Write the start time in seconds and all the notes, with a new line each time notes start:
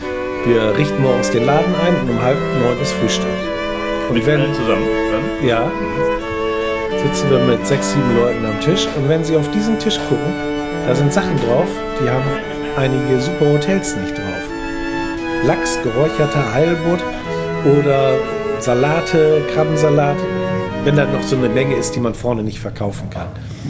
0.00 B3 D4 F#4 B4
0.34 A3
0.66 G3 G4
1.05 C5
1.34 F#3 A4 D5
1.73 B4
2.04 E3 G3 C5 E5
2.74 F#3 A3 D5
3.42 G#3 E4 B4
4.12 A3 A4 C#5
5.51 G#3 B4
6.19 A3 A4 C#5
6.89 F#3 D4 D5
7.56 G3 B4 E5
8.26 A3 C#4 A4
8.97 D3 D4 F#5
10.70 E3
11.04 F#3
11.39 G3
11.72 A3 E5
12.09 C#4
12.41 D3 D4 F#5
13.84 D4
14.13 G5
14.47 C#4 E4 A5
15.17 B3 B4 G#5
15.84 A3 C#5 F#5
16.52 B3 D#4 B4
17.24 E3 G#4 E5
17.93 A3 A4 C#5
18.27 G#4
18.62 A#3 F#4 F#5
19.30 B3 D5
19.68 B4
19.98 F#3 A#4 C#5
20.67 G3 D#4 D#5
21.34 G#3 G#4 B4